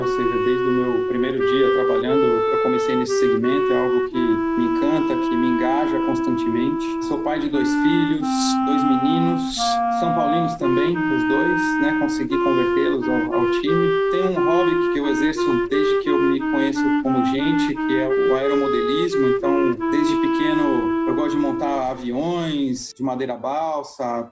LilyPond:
\new Staff \with { instrumentName = "clarinet" } { \time 4/4 \tempo 4 = 88 fis'2 g'4 a'4~ | a'8 g'8 fis'4 e'2~ | e'2. d'4 | c'2 ais4. f'8 |
dis'2 f'4 dis'8 f'8 | g'4 f'4 dis'8 f'8 g'8 f'8 | dis'8 d'8 c'8 d'8 dis'8 g'8 gis'4 | g'8 f'8 e'2. | }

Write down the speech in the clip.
Ou seja, desde o meu primeiro dia trabalhando, eu comecei nesse segmento, é algo que me encanta, que me engaja constantemente. Sou pai de dois filhos, dois meninos, são Paulinos também, os dois, né? Consegui convertê-los ao, ao, time. Tem um hobby que eu exerço desde que eu me conheço como gente, que é o aeromodelismo. Então, desde pequeno, eu gosto de montar aviões de madeira balsa.